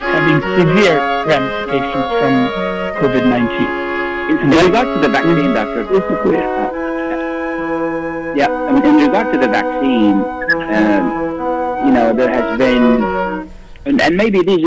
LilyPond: <<
  \new Staff \with { instrumentName = "flute" } { \time 4/4 \tempo 4 = 143 cis''4. dis''8 f''4 dis''4 | f''2 dis''2 | cis''2. e''4~ | e''2 dis''4 fis''4 |
gis''1 | fis''1~ | fis''4 gis''2 fis''4~ | fis''4 e''4 dis''4 cis''4 | }
  \new Staff \with { instrumentName = "oboe" } { \time 4/4 gis'4 ais'8 c''8 cis''4 c''4 | cis''2. c''4 | gis'2. cis''4~ | cis''2 b'2~ |
b'1~ | b'1~ | b'1~ | b'4. ais'8 b'4 ais'4 | }
  \new Staff \with { instrumentName = "clarinet" } { \time 4/4 f'4 fis'4 gis'2~ | gis'4 ais'2 gis'4 | f'2. gis'4~ | gis'2. fis'4 |
e'1 | dis'1~ | dis'4 e'2. | dis'4 e'4 fis'4. dis'8 | }
  \new Staff \with { instrumentName = "bassoon" } { \time 4/4 cis'4 fis4 cis4 gis4 | cis'8 c'8 ais8 gis8 fis4 gis4 | cis2. cis'4~ | cis'2 gis4 dis'4 |
e'2 e2 | b1~ | b4 e8 fis8 gis8 e8 b4 | b,4 cis4 dis8 e8 fis4 | }
>>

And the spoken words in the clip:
having severe ramifications from COVID-19. In, in regard to the vaccine, is- Doctor, Basically, uh, uh, yeah, I mean, in regard to the vaccine, uh, you know, there has been, and, and maybe these